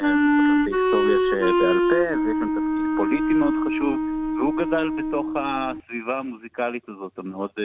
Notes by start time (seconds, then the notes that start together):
0.00 D4
0.69 F#4
1.39 F4
2.05 D#4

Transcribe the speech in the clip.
מספרים את ההיסטוריה שבעל פה, ויש להם תפקיד פוליטי מאוד חשוב, והוא גדל בתוך הסביבה המוזיקלית הזאת, המאוד